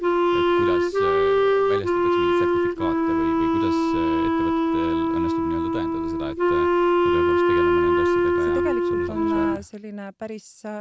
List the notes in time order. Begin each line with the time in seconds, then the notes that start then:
0.00 F4
0.91 G4
1.83 F4
2.76 E4
6.36 F4
9.11 E4